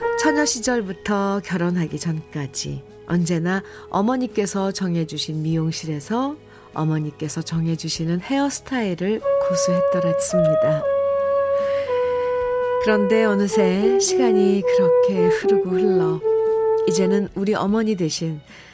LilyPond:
\new Staff \with { instrumentName = "horn" } { \time 4/4 \tempo 4 = 111 ais'4 gis'2.~ | gis'1~ | gis'1~ | gis'1~ |
gis'4 cis''2 dis''4 | cis''2 b'2~ | b'4 a'8 g'8 fis'4 b'4 | a'8 g'8 fis'4 a'2 | }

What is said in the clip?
처녀 시절부터 결혼하기 전까지 언제나 어머니께서 정해주신 미용실에서 어머니께서 정해주시는 헤어스타일을 고수했더랬습니다. 그런데 어느새 시간이 그렇게 흐르고 흘러 이제는 우리 어머니 대신